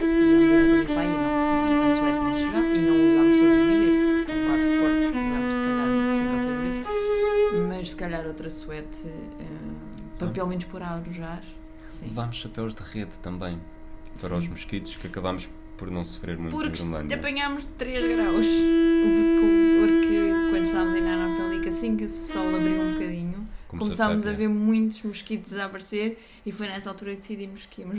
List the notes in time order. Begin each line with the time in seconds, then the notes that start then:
0.00 E4
0.87 D4
2.54 E4
4.27 D#4
5.12 B3
6.84 G#4
7.69 D#4
18.00 E4
22.27 D#4